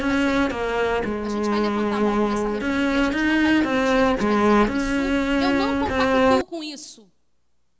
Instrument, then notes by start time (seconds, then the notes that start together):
cello
0.00 C#4
0.50 A#3
1.04 G#3
2.60 C#4
3.12 D#4
3.64 C4
4.20 G#3
4.67 C#4
5.89 C4